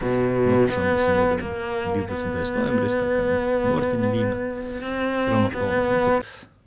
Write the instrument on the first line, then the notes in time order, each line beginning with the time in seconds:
cello
0.01 B2
0.69 B3
1.40 A#3
2.08 B3
4.81 C4
5.53 B3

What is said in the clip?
Nokušā mums ir 12. Um, novembris, tā kā Morteņa dīna, Kromakolnā. Nu, tad